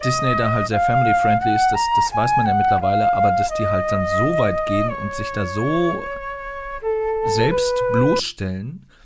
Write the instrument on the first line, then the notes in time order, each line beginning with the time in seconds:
flute
0.00 D#5
0.71 F5
1.39 F#5
1.74 A#5
2.12 G#5
2.45 F#5
2.80 F5
3.49 D#5
4.88 C#5
6.82 A4
7.50 B4